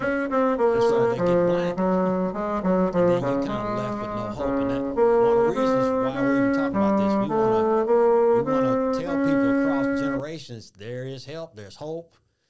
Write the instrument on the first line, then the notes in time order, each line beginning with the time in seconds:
bassoon
0.00 C#4
0.30 C4
0.57 A#3
1.17 F3
1.76 F#3
2.33 G#3
2.62 F#3
2.92 F3
3.20 C#3
3.47 G#3
4.37 C#3
4.95 A#3
5.54 C4
6.12 C#4
6.72 G3
7.28 A3
7.86 A#3
8.44 C4
9.05 C#4